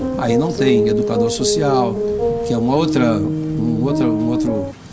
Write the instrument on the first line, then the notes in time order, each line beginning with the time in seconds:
tuba
0.00 C4
0.27 A#3
0.57 G#3
1.12 A#3
1.38 G#3
1.66 G3
1.93 G#3
2.18 A#3
2.74 D#3
3.88 D#4
4.44 C#4